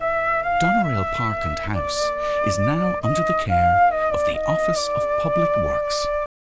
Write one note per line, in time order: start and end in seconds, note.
0.00 0.43 E5
0.43 0.83 F5
0.83 1.70 E5
1.73 3.02 D5
3.02 3.45 D#5
3.48 3.91 F5
3.91 4.11 D#5
4.11 4.32 D5
4.33 4.75 D#5
4.75 6.26 D5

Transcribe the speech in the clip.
Doneraile Park and House is now under the care of the Office of Public Works.